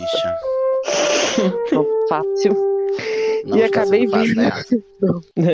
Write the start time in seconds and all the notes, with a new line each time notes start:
0.00 E5
0.42 C5
0.85 D5
1.31 C5
1.50 A#4
1.74 A4
2.14 G4
3.02 A4
3.44 G4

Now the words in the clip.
bicha. Não fácil. Não e está acabei fácil, vindo. né?